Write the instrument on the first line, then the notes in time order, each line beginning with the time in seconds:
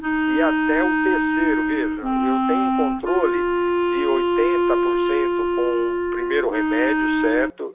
clarinet
0.00 D#4
2.00 C4
3.02 F4
6.50 D#4